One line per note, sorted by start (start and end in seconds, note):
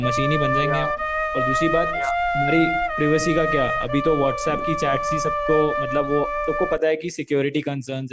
0.01 0.97 D5
0.97 1.93 D#5
1.93 2.88 F5
2.88 3.85 D#5
3.87 6.77 D5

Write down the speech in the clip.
मशीन ही बन जाएँगे हम। और दूसरी बात हमारी प्रिवेसी का क्या? अभी तो व्हाट्सएप की चैट्स ही सबको मतलब वो सबको पता है कि सिक्योरिटी कंसर्न्स